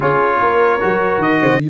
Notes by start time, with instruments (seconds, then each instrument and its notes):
0.00 tuba C#4, trombone F4, horn G#4, trumpet C#5
0.40 tuba A#3, horn A#4
0.80 tuba F#3, trombone F#4
1.18 tuba D#3, trumpet D#5
1.41 horn C5